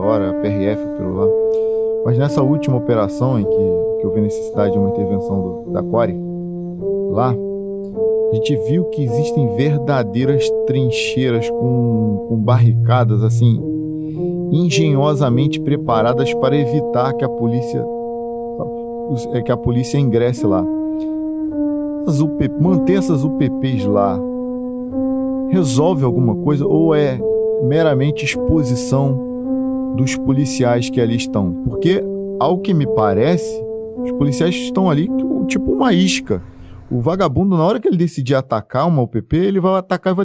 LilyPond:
\new Staff \with { instrumentName = "tuba" } { \time 4/4 \tempo 4 = 53 d'4 a4 d'4 a4 | ais4 f4 g4 a4 | ais4 a4 ais4 ais,4 | dis8 f8 g8 dis8 ais2~ |
ais2 dis'4 d'4 | c'4 b4 c'4 f8 g8 | a4 b4 c'2 | g4 a4 b4 c'4 | }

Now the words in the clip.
hora, a PRF operou lá. Mas nessa última operação em que, que houve necessidade de uma intervenção do, da Quari, lá, a gente viu que existem verdadeiras trincheiras com, com barricadas, assim, engenhosamente preparadas para evitar que a polícia é que a polícia ingresse lá. UP, manter essas UPPs lá resolve alguma coisa ou é meramente exposição dos policiais que ali estão? Porque, ao que me parece, os policiais estão ali tipo uma isca. O vagabundo, na hora que ele decidir atacar uma UPP, ele vai atacar e vai